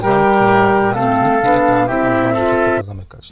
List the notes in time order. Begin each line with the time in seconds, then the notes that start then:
0.00 G3 G4 A#4 G5
0.94 A3 C4 A4 F5
1.42 B3 D4
1.86 C4 E4 G4 E5
2.33 F4 A4